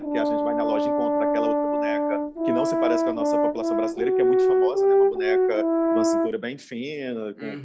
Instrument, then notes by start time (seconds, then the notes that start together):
horn
0.00 D4
2.35 E4
3.14 D4
3.54 E4
3.96 F#4
4.72 G4
5.14 F#4
5.52 E4